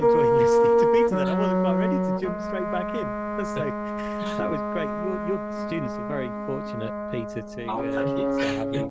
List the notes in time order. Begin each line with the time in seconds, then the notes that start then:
0.00 A#3
1.10 F#3
2.22 G#3
7.75 C#3